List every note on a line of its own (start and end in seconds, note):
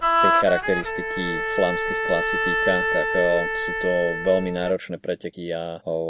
0.01 0.44 E4
0.46 0.61 F#4
0.61 0.83 G#4
0.83 4.72 A4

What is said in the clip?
tej charakteristiky flámskych klasí týka, tak o, sú to veľmi náročné preteky a